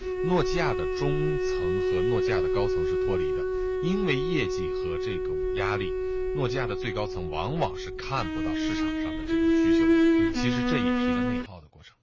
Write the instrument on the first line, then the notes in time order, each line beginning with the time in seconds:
viola
0.00 F#4
8.17 D#4
9.28 E4
10.34 B3